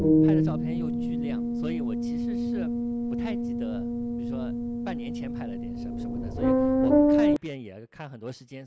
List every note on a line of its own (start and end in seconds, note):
0.00 0.44 D#3
0.44 6.42 A#3
6.42 6.88 C4
6.89 7.35 D4